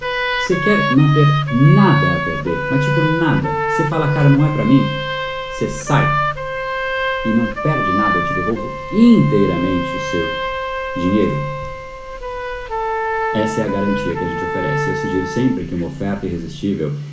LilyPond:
\new Staff \with { instrumentName = "oboe" } { \time 4/4 \tempo 4 = 123 b'4 cis''4 dis''4 cis''4~ | cis''4 b'2 a'4 | b'4 c''2. | d''4 c''2~ c''8 d''8~ |
d''4. c''2~ c''8~ | c''1~ | c''4 b'4 a'2 | b'4 a'2. | }